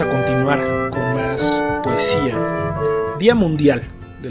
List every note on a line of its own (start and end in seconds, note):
0.00 0.45 B3
0.00 0.91 G4
0.00 0.46 D5
0.00 0.46 G5
0.45 0.90 C4
0.45 0.92 C5
0.45 0.93 E5
0.91 1.37 C#4
0.91 1.37 E4
0.91 1.84 A4
0.91 1.16 A5
1.17 1.37 G5
1.37 1.83 D4
1.37 2.07 D4
1.37 1.82 F#5
1.83 2.28 G#3
1.83 2.29 B4
1.83 2.31 E5
2.07 2.30 B3
2.29 2.76 E3
2.29 3.22 E4
2.29 2.49 A4
2.29 2.75 D5
2.49 2.72 G#4
2.74 3.21 A3
2.74 3.20 A4
2.74 3.20 C#5